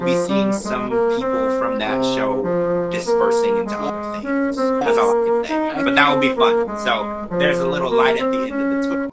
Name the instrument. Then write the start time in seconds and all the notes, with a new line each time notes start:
bassoon
0.00 F3
0.28 G3
0.64 G#3
0.89 A#3
1.20 C4
1.85 C3
2.42 F3
3.05 A#3
3.64 G#3
4.22 C#4
4.56 C4
4.83 A#3
5.48 D#4
5.74 C#4
6.06 C4
6.35 A#3
6.66 G#3
7.30 F3
7.89 A#3
8.18 C4
8.48 C#4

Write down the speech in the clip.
be seeing some people from that show dispersing into Yeah. other things. That's Yes. all I can say. I- But that will be fun. So there's a little light at the end of the tunnel,